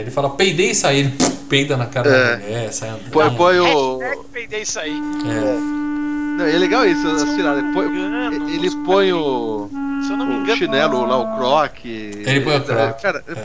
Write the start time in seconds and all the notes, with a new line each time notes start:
0.00 C#4
4.84 D4
9.70 C#4
10.63 A3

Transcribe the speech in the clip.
Ele fala, peidei e saí. Ele pff, peida na cara É. da mulher, sai andando. Põe, põe o. Peidei isso aí. É. Não, é legal isso, Se eu as tiradas. Ele põe quadrinhos- o. Se eu não me O engano, chinelo lá, o croc. Ele põe o croc, Cara, é, é.